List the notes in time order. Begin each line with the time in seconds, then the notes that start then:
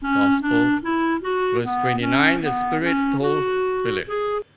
0.01 C#4
0.41 D4
0.81 E4
1.21 F#4
1.62 B3
1.99 C#4
2.41 B3
2.81 C#4
3.20 F#4
4.07 G#4